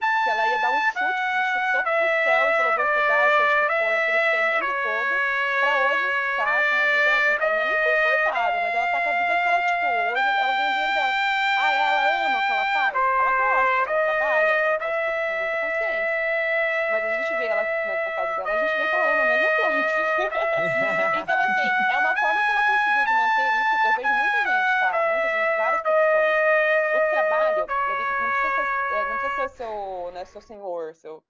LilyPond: \new Staff \with { instrumentName = "trumpet" } { \time 4/4 \tempo 4 = 65 a''4 fis''4 e''4 d''4 | e''4 cis''2 d''4 | dis''4 f''2 g''4~ | g''2 c''4 dis''4 |
e''1 | dis''2 e''4 fis''4 | gis''4 a''4 gis''8 fis''8 e''4 | dis''2 cis''2 | }